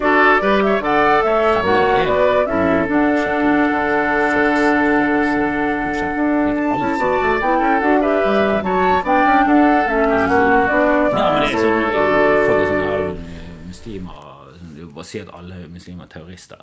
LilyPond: <<
  \new Staff \with { instrumentName = "flute" } { \time 4/4 \tempo 4 = 146 d''4. e''8 fis''4 e''4 | fis''4 d''4 e''4 fis''4~ | fis''1~ | fis''1 |
a''2 g''4 fis''8 e''8~ | e''4 a''4 g''4 fis''4 | e''4 fis''4 d''2 | cis''4 d''2. | }
  \new Staff \with { instrumentName = "oboe" } { \time 4/4 a'4 b'8 cis''8 d''4 cis''4~ | cis''4 b'4 a'2~ | a'1~ | a'1~ |
a'4 d''4. a'4 b'8~ | b'4 cis''4 d''4 a'4~ | a'8 g'8 fis'2 e'4 | a'1 | }
  \new Staff \with { instrumentName = "clarinet" } { \time 4/4 fis'4 g'4 a'2 | fis'2 e'4 d'4~ | d'1~ | d'1~ |
d'8 e'8 fis'4 e'4 fis'8 g'8~ | g'4 fis'4 d'2 | cis'2 d'4 b4 | e'4 fis'2. | }
  \new Staff \with { instrumentName = "bassoon" } { \time 4/4 d'4 g4 d4 a4 | ais4 b4 cis'4 d'4~ | d'4 d2.~ | d2. d'4~ |
d'8 cis'8 b8 a8 b8 cis'8 d'4 | g4 fis4 b8 cis'8 d'4 | a4 ais4 b4 gis4 | a4 d2. | }
>>